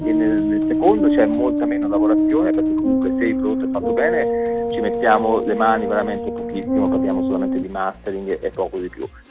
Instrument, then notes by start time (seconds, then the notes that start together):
tuba
0.00 D#4
0.96 D4
1.90 D#4
2.83 C4
3.81 A#3
6.67 C4